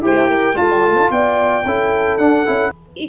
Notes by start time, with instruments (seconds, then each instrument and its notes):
0.00 tuba E4, trombone G4, horn C5, trumpet G5
0.30 horn A#4
0.55 trombone F4, tuba F4, horn A4, trumpet A5
1.10 tuba B3, horn D5, trumpet G5
1.65 tuba C#4, trombone E4, horn A4
2.17 tuba D4, trombone D4, trumpet F#5
2.45 tuba C#4, trombone E4